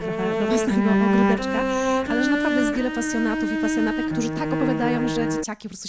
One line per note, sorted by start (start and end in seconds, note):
0.00 0.68 A3
0.69 1.37 G3
1.37 2.05 C4
2.06 2.74 D4
2.76 4.10 D#4
4.10 5.44 D#3